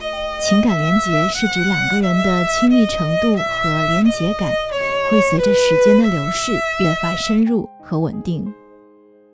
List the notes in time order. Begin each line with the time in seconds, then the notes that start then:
0.00 D#5
0.68 E5
1.34 F#5
2.02 E5
2.70 D#5
3.36 E5
4.05 D#5
4.71 C#5
5.38 B4
6.03 E5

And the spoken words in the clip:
情感连结是指两个人的亲密程度和连结感会随着时间的流逝越发深入和稳定。